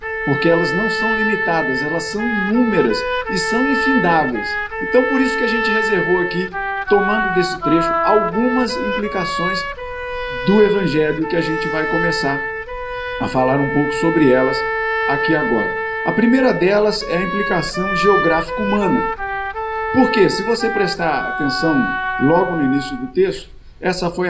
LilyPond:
\new Staff \with { instrumentName = "oboe" } { \time 4/4 \tempo 4 = 83 a'2. gis'8 a'8 | b'8 a'4. gis'8 a'4.~ | a'4 g'8 fis'4 e'4 a'8 | b'8 cis''4 b'2 a'8~ |
a'4. b'4 a'4.~ | a'2.~ a'8 cis''8~ | cis''8 d''4 b'8 a'8 g'8 a'4~ | a'8 g'8 fis'2. | }